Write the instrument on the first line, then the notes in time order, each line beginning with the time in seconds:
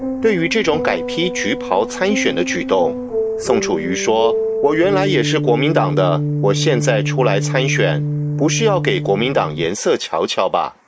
tuba
0.00 C4
0.71 B3
2.08 C4
2.76 B3
3.10 A3
3.45 G3
4.16 A3
4.83 D3